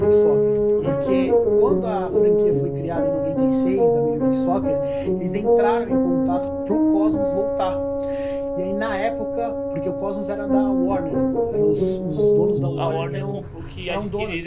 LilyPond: \new Staff \with { instrumentName = "tuba" } { \time 4/4 \tempo 4 = 143 gis2 cis'8 c'8 ais8 gis8 | fis4 gis4 cis4 cis'4 | c'4 ais4 c'4 cis'4 | fis4 ais4 c'4 cis'4 |
dis'4 cis'2.~ | cis'1~ | cis'4 c'4 cis'8 c'8 ais8 gis8 | fis4 gis4 cis2 | }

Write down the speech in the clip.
League Soccer? Hum. Porque quando a franquia foi criada em 96 da Major League Soccer, eles entraram em contato pro Cosmos voltar. E aí, na época, porque o Cosmos era da Warner, eram os, os donos da A Warner, Warner que eram, comprou- que eram donos.